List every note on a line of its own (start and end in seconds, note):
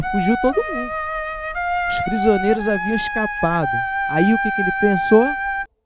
0.01 0.52 F#5
0.52 1.54 D#5
1.54 2.04 F5
2.04 2.56 F#5
2.57 3.60 G#5
3.60 5.65 G5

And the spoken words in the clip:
fugiu todo mundo. Os prisioneiros haviam escapado. Aí o que, que ele pensou?